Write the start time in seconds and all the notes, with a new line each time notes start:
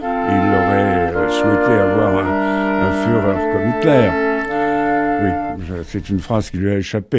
0.00 C4 F4 A4 F5
1.12 A#3 D4 F4 D5
2.23 G3 A#4 E5
3.34 A3 A4
3.94 C#4
4.43 D3 D4 F5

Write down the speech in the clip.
il aurait euh, souhaité avoir un, un Führer comme Hitler. Oui, c'est une phrase qui lui a échappé.